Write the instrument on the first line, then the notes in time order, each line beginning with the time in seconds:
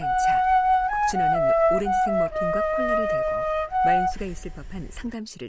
flute
0.00 F#5
0.88 G#5
1.12 F#5
1.34 E5
1.83 F#5
2.06 E5
2.31 D#5
3.68 F#5